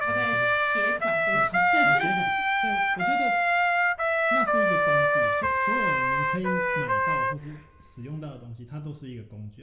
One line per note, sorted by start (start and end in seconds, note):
0.00 0.98 D5
1.00 1.49 E5
1.52 2.00 F5
2.00 2.98 G5
2.99 3.97 F5
3.98 4.46 E5
4.46 5.42 D5
5.42 6.41 C5
6.44 6.88 B4
6.88 7.37 C5